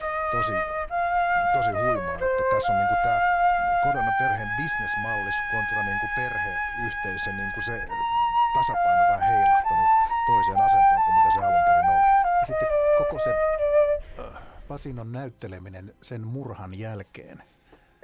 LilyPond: \new Staff \with { instrumentName = "flute" } { \time 4/4 \tempo 4 = 137 dis''2 f''2 | dis''8 cis''8 c''4 f''2~ | f''4 g''4 gis''2~ | gis''1~ |
gis''2 ais''2 | f''4 g''4 a''4 ais''4 | g''4 a''4 f''4 g''4 | f''8 dis''8 d''4 dis''4 d''4 | }